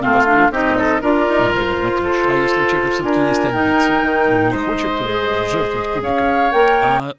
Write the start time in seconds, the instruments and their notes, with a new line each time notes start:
0.00 bassoon A3, clarinet C4, oboe F4, flute F5
0.26 clarinet D4
0.50 bassoon C4, clarinet D#4, oboe G4, flute D#5
0.78 oboe A4
1.01 bassoon D4, clarinet F4, oboe A#4, flute D5
1.28 bassoon D#4
1.51 bassoon F4, flute C5
2.03 oboe A4
3.02 bassoon D4, oboe A#4, flute G#5
3.52 clarinet D#4, bassoon D#4, flute G5
4.02 bassoon D#3
4.50 bassoon G#3, oboe C5, flute D#5
5.03 clarinet G#4
6.01 bassoon C#4, oboe C#5, flute F5
6.51 bassoon A#3, clarinet A#4, flute G5